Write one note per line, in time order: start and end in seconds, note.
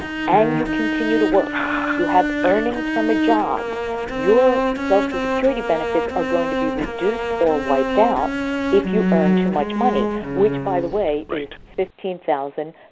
0.00 0.32 D#4
0.32 0.66 D#3
0.66 1.34 D#4
1.35 2.71 D4
2.74 3.40 D#4
3.40 4.08 A#3
4.09 4.76 C4
4.76 5.10 C#4
5.10 5.44 C4
5.45 6.10 A#3
6.10 6.78 C4
6.84 7.47 A#3
7.47 8.15 C4
8.19 8.84 C#4
8.84 9.52 F#3
9.55 10.21 G#3
10.21 10.89 C#3